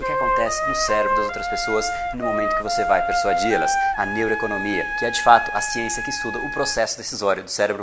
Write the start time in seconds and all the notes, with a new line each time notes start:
0.01 C5
0.44 D#5
0.87 C5
1.28 F5
2.19 D#5
2.64 F5
3.50 G5
3.93 G#5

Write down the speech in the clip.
o que acontece no cérebro das outras pessoas no momento que você vai persuadi-las. A neuroeconomia, que é de fato a ciência que estuda o processo decisório do cérebro